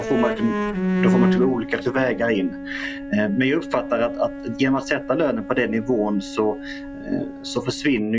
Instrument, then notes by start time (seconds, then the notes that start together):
cello
0.00 A3
0.36 G#3
0.73 F#3
1.46 C#4